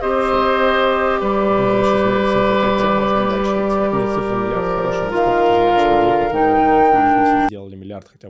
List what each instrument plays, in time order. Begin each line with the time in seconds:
0.00 bassoon C4, clarinet G4, oboe C5, flute D#5
1.20 bassoon G3, oboe B4, flute D5
3.92 oboe A#4
4.52 bassoon F3
5.09 bassoon D#3, clarinet F4, flute F5
5.73 bassoon D3
6.30 bassoon D#3, clarinet D#4, flute G5
6.91 clarinet D4